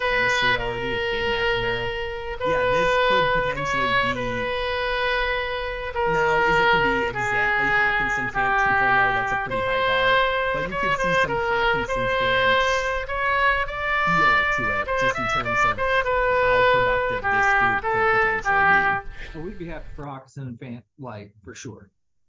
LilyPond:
\new Staff \with { instrumentName = "oboe" } { \time 4/4 \tempo 4 = 101 b'4 ais'2. | b'2 cis''4 b'4~ | b'2 ais'2 | gis'2 g'2 |
c''2 cis''8 c''8 ais'4 | c''2 cis''4 d''4~ | d''4 c''8 e''8 d''8 c''8 b'4~ | b'4 g'4 a'4 g'4 | }